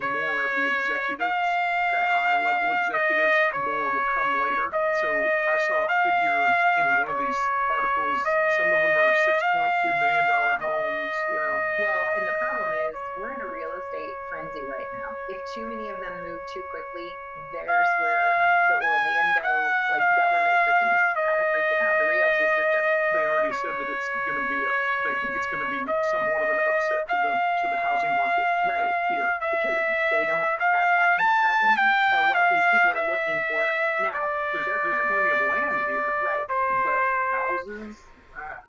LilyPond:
\new Staff \with { instrumentName = "trumpet" } { \time 4/4 \tempo 4 = 51 cis''4 f''4. dis''8 cis''4 | dis''4 f''4 cis''4 dis''4 | f''4 dis''2 cis''4~ | cis''2. f''4 |
gis''8 fis''8 f''4 dis''2 | cis''2 dis''4 f''4~ | f''4 e''4 f''8 a''8 g''8 f''8 | e''4 d''2 c''4 | }